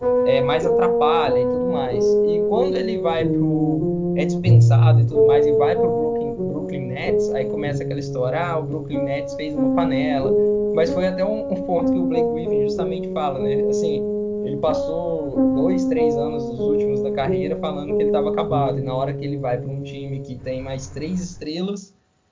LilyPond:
\new Staff \with { instrumentName = "tuba" } { \time 4/4 \tempo 4 = 94 b4 ais4 b4 gis4 | fis4 dis4 f4 ais,4 | a4 ais4 fis4 gis4 | cis2 cis'4 c'4 |
gis4 cis'4. c'8 ais8 gis8 | fis4 gis2 cis'4 | c'4 ais4 gis4 fis4 | gis4 cis2. | }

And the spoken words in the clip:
é, mais atrapalha e tudo mais. E quando ele vai pro é dispensado e tudo mais, e vai para o Brooklyn, Brooklyn Nets, aí começa aquela história, ah, o Brooklyn Nets fez uma panela, mas foi até um, um ponto que o Blake Griffin justamente fala, né, assim, ele passou dois, três anos os últimos da carreira falando que ele estava acabado, e na hora que ele vai para um time que tem mais três estrelas,